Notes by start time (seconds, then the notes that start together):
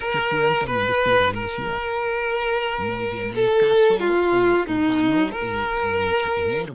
0.00 A#4
0.66 B4
1.33 A#4
3.35 A4
3.99 F4
4.67 D#4
5.32 A#4